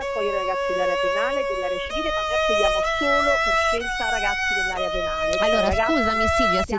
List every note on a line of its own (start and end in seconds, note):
0.00 1.90 C#5
1.90 2.84 D#5
2.84 3.79 E5
3.80 4.75 F#5
4.76 5.71 D#5
5.72 6.64 E5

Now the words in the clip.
a accogliere ragazzi dell'area penale e dell'area civile, ma noi accogliamo solo per scelta ragazzi dell'area penale. Cioè allora, cioè, scusami Silvia se